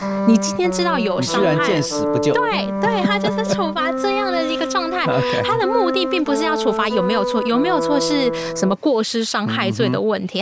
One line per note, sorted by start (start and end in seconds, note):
0.00 0.60 G3
0.62 1.25 F#3
1.25 1.88 E3
1.89 2.50 D3
2.50 3.75 G3
3.75 5.00 C4
5.02 5.60 B3
5.60 6.22 C4
6.25 6.88 A3
6.88 7.50 B3
7.51 8.74 E3